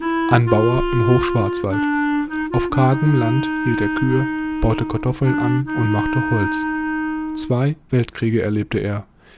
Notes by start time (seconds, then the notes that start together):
0.00 E4
0.44 F4
1.68 D4
2.27 D#4
2.49 F4
2.70 D4
2.87 D#4
5.22 D4
5.63 D#4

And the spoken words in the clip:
Anbauer im Hochschwarzwald. Auf kargem Land hielt er Kühe, baute Kartoffeln an und machte Holz. Zwei Weltkriege erlebte er.